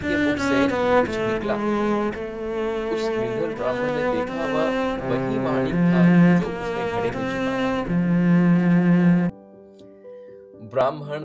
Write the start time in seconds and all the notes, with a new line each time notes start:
0.02 D4
0.37 C#4
0.69 B3
1.06 A3
1.41 G#3
2.14 A3
3.56 B3
4.27 C4
4.99 C3
5.71 F3
6.42 A#3
7.13 C4
7.87 F3